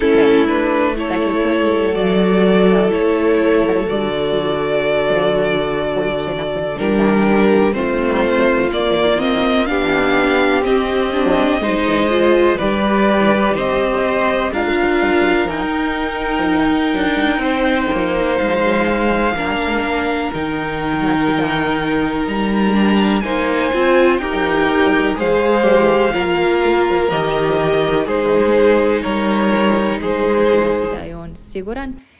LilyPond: <<
  \new Staff \with { instrumentName = "violin" } { \time 4/4 \tempo 4 = 62 a'8 b'8 cis''4 d''4 cis''4 | d''2. ais'4 | c''4 d''8 dis''8 f''4 dis''4~ | dis''4 d''4 dis''4 f''4 |
g''2. f''4~ | f''4 g''2 ais''4 | gis''4 g''4 f''2 | dis''4 c''4 cis''4 c''4 | }
  \new Staff \with { instrumentName = "violin" } { \time 4/4 e'4 a'2.~ | a'2. g'4 | f'2 g'2 | c''4 b'4 c''4 ais'4~ |
ais'2 c''2 | ais'1 | c''4 ais'4 c''4 ais'4~ | ais'4 gis'4 ais'4 gis'4 | }
  \new Staff \with { instrumentName = "viola" } { \time 4/4 cis'8 d'8 e'4 fis'4 e'4 | fis'2. d'4 | c'4 ais8 c'8 d'4 c'8 d'8 | dis'8 f'8 g'2 f'4 |
dis'1 | d'4 dis'2~ dis'8 d'8 | dis'8 f'8 g'4 gis'8 g'8 f'4 | g'4 dis'2. | }
  \new Staff \with { instrumentName = "cello" } { \time 4/4 a2 fis4 a4 | d2. g4 | a4 ais4 b4 c'4 | gis4 g4 c'4 d'4 |
dis'4. d'8 c'8 ais8 gis4 | ais4 dis2 g4 | ais8 c'8 dis'4 gis4 ais4 | dis4 gis4 g4 gis4 | }
>>